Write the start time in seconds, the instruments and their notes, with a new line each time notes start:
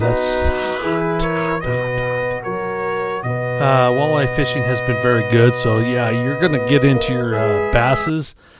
0.00 tuba B3, trombone D#4, horn F#4, trumpet B4
0.81 tuba E3, trombone E4, horn G#4
1.21 horn A#4, trumpet C#5
1.60 tuba B2, trombone F#4, horn B4, trumpet D#5
2.42 tuba F#3, horn A#4, trumpet C#5
3.22 tuba B2, horn B4, trumpet D#5
6.48 tuba B3
6.92 tuba A#3
7.30 tuba G#3, trombone G#4, trumpet E5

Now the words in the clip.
That's hot, hot, hot, hot. Uh, walleye fishing has been very good. So, yeah, you're going to get into your uh, basses